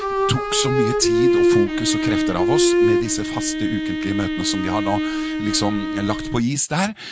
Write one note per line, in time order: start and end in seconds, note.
0.00 0.34 G4
0.34 1.01 G#4
1.01 1.67 F4
1.67 2.34 D#4
2.37 3.03 F4
3.03 6.40 D#4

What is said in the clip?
tok så mye tid og fokus og krefter av oss med disse faste ukentlige møtene som vi har nå liksom lagt på is der.